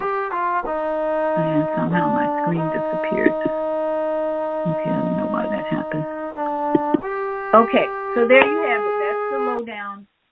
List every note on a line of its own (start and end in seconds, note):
0.00 0.31 G4
0.31 0.63 F4
0.66 1.90 D#4
1.90 2.54 D4
2.56 6.35 D#4
6.35 6.99 D4
7.02 8.29 G4
8.29 9.57 G#4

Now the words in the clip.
And somehow my screen disappeared. Okay, I don't know why that happened. Okay, so there you have it. That's the lowdown